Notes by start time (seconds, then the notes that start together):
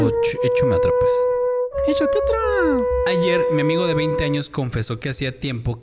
0.00 A#4
0.33 B4
1.71 C#5
2.39 B4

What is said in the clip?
O ch- échame otra, pues. Échate otra. Ayer, mi amigo de 20 años confesó que hacía tiempo